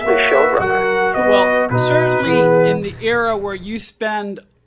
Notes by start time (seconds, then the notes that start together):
0.00 A#3 F#4 C#5 E5
0.31 B4
0.59 F#3 A#4 F#5
1.13 B3 B4 D#5
1.69 B2 D#4 F#4 B4
2.23 E3 B3 G#4